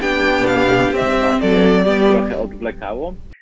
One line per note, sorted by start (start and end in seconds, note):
0.00 0.92 B3
0.00 0.94 D4
0.00 1.40 G4
0.00 0.46 G5
0.46 0.92 F5
0.92 1.39 C4
0.92 1.86 C4
0.92 1.40 E5
1.40 1.85 F#3
1.40 1.84 A4
1.40 2.33 D5
1.84 2.31 G3
1.84 2.32 B3
1.84 2.30 G4